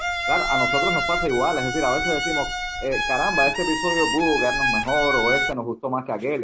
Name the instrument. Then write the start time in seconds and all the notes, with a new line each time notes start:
violin
0.00 F5
1.28 F#5
2.91 G#5
3.54 A#5
4.19 G#5
4.87 F#5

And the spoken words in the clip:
Claro, a nosotros nos pasa igual, es decir, a veces decimos, eh, caramba, este episodio pudo quedarnos mejor o este nos gustó más que aquel.